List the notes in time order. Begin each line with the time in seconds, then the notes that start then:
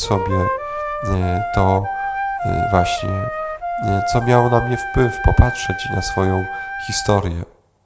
0.02 A#4
0.29 C5
0.57 D5
1.19 F5
1.83 G5
2.38 F5
2.97 D#5
3.60 F5
4.20 G5